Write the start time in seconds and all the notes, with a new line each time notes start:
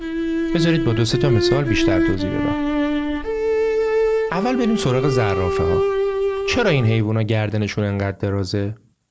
0.00 E4
1.10 F4
1.64 E4
2.17 D4
3.24 A4
4.31 G4